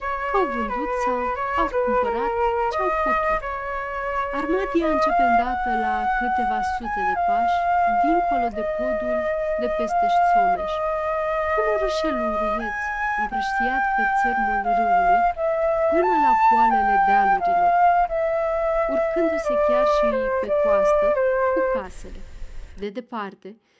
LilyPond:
\new Staff \with { instrumentName = "flute" } { \time 4/4 \tempo 4 = 88 cis''4 b'4 cis''8 b'8 ais'4 | dis''4 cis''2 dis''8 f''8 | fis''2 gis''8 f''4.~ | f''8 dis''2 f''4 dis''8~ |
dis''2~ dis''8 gis''4 g''8~ | g''4. f''4 e''4 a''8~ | a''8 g''4 f''4 e''4.~ | e''8 d''4 c''8 d''4 c''4 | }